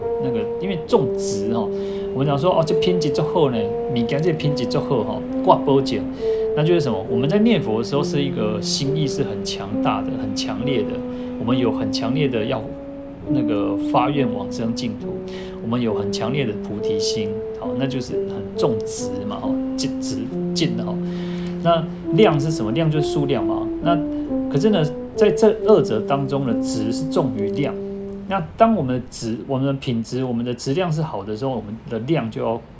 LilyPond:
\new Staff \with { instrumentName = "tuba" } { \time 4/4 \tempo 4 = 68 ais4 g2 a4 | ais4 b4 c'4 a4 | g4 f4 g4 c'4 | b4 c'4 cis'4 d'4 |
b4 fis4 g4 a4 | b8 g8 a8 b8 c'4 f4~ | f4 e'4 f'8 e'8 d'8 c'8 | b8 a8 g4 c'4 g4 | }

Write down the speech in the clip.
那个，因为重质哈，我们讲说哦，这品质最好呢，你讲这品质最好哈，挂包奖，那就是什么？我们在念佛的时候是一个心意是很强大的、很强烈的，我们有很强烈的要。那个发愿往生净土，我们有很强烈的菩提心，好，那就是很重质嘛，哈，质质净的哈。那量是什么？量就是数量嘛。那可是呢，在这二者当中呢，质是重于量。那当我们的质、我们的品质、我们的质量是好的时候，我们的量就要